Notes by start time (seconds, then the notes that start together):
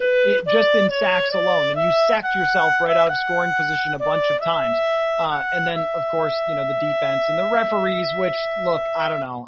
0.00 B4
0.45 D5
0.89 C#5
1.31 D5
1.75 E5
2.22 F#5
2.87 E5
3.08 F#5
3.99 D5
4.39 E5
5.28 F#5
5.73 E5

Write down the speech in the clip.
it, just in sacks alone, and you sacked yourself right out of scoring position a bunch of times. Uh, and then, of course, you know the defense and the referees. Which, look, I don't know.